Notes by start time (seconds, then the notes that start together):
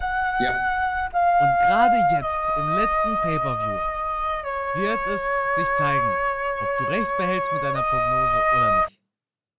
0.00 F#5
1.13 F5
2.21 D#5
4.43 C#5
7.74 D#5